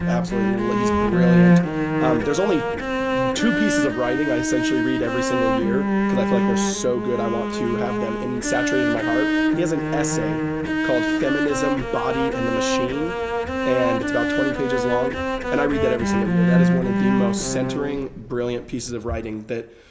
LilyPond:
\new Staff \with { instrumentName = "cello" } { \time 4/4 \tempo 4 = 107 f8 g8 gis4 f4 dis4 | ais4 c'4 d'4 dis'4~ | dis'4 c'4 g2 | gis2. d'4 |
dis'4 dis2 dis'4 | d'8 c'8 ais4 c'4 ais4 | c'4 d'4 b4 c'8 b8 | a8 g8 f4 g4 c4 | }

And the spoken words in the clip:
Absolutely, he's brilliant. Um, there's only two pieces of writing I essentially read every single year because I feel like they're so good. I want to have them in saturated in my heart. He has an essay called "Feminism, Body, and the Machine," and it's about 20 pages long. And I read that every single year. That is one of the most centering, brilliant pieces of writing that